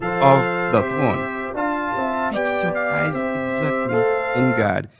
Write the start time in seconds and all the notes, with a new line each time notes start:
0.00 F3 A4 C5 F5
0.75 C4 G4 E5
1.53 D4 F4 F5 A5
1.95 C4 E5
2.33 B3 G4 D5 G5
2.74 F5
3.12 C4 C5 E5
3.88 A3 A4 F5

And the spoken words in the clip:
of the throne. Fix your eyes exactly in God.